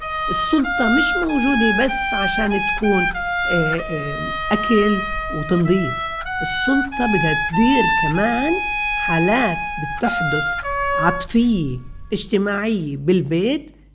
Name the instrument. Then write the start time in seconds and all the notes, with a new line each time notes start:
oboe
0.00 D#5
0.63 F5
1.28 G#5
1.88 G5
2.49 G#5
2.83 G5
3.14 F5
3.77 D#5
5.64 E5
6.24 F#5
6.91 G#5
7.53 A5
8.14 G#5
10.03 F5
10.62 C#5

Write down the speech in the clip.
السلطة مش موجودة بس عشان تكون أكل وتنظيف. السلطة بدها تدير كمان حالات بتحدث عاطفية اجتماعية بالبيت